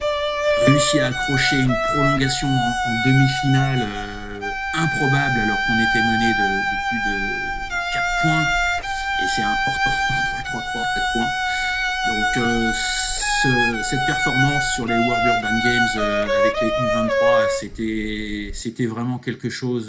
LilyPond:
\new Staff \with { instrumentName = "violin" } { \time 4/4 \tempo 4 = 109 d''2 fis''4 e''4 | fis''1 | g''1~ | g''2 f''2 |
g''2. fis''4~ | fis''1 | gis''4 fis''2 f''4 | fis''4 dis''8 cis''8 dis''4 cis''4 | }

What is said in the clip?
réussi à accrocher une prolongation en, demi-finale improbable alors qu'on était mené de, plus de 4 points. Et c'est important pour le 3-3, 4 points. Donc cette performance sur les World Urban Games euh, avec les U23, c'était, vraiment quelque chose,